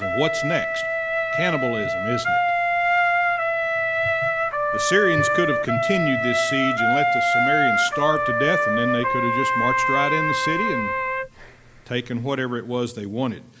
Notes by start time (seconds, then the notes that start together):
0.00 E5
2.24 F5
3.38 E5
4.51 D5
5.67 E5
6.77 F5
7.91 D5
9.03 C5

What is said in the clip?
And what's next? Cannibalism, isn't it? The Syrians could have continued this siege and let the Samaritans starve to death, and then they could have just marched right in the city and taken whatever it was they wanted.